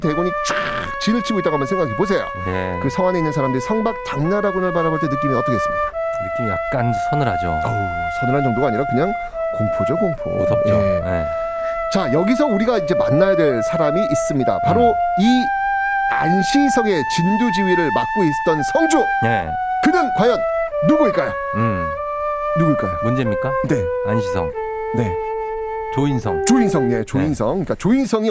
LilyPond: \new Staff \with { instrumentName = "flute" } { \time 4/4 \tempo 4 = 71 d''4 cis''2 b'4~ | b'4 cis''4 d''4 e''4 | f''2. e''4 | d''4 e''2 d''4 |
e''4 f''4 g''2 | a''2 g''4 fis''4 | e''8 d''8 cis''4 d''4. c''8 | b'4 a'2 g'4 | }